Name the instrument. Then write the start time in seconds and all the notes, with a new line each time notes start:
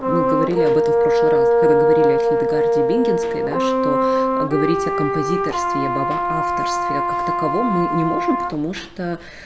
trombone
0.00 C4
0.51 A#3
3.53 C4
4.50 G4
5.52 F4